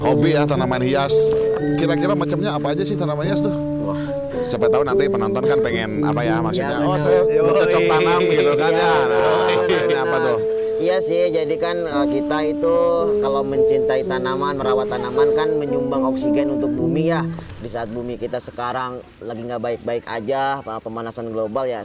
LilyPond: \new Staff \with { instrumentName = "tuba" } { \time 4/4 \tempo 4 = 111 d4 fis4 a4 d4~ | d2 d'4. cis'8 | b8 a8 g4 a8 fis8 d8 e8 | fis8 d8 a2.~ |
a1~ | a2 d'4. cis'8 | gis4 a4 fis4 gis4 | a4 b8 c'8 d'4 e4 | }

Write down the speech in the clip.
Hobi ya tanaman hias. Kira-kira macamnya apa aja sih tanaman hias tuh? Wah. Siapa tahu nanti penonton kan pengen apa ya maksudnya? Iya, oh bener. saya bercocok tanam gitu kan ya. benar, Nah, benar, ini apa tuh? Iya sih, jadi kan eh, kita itu kalau mencintai tanaman, merawat tanaman kan menyumbang oksigen untuk bumi ya. Di saat bumi kita sekarang lagi nggak baik-baik aja, apa, pemanasan global ya.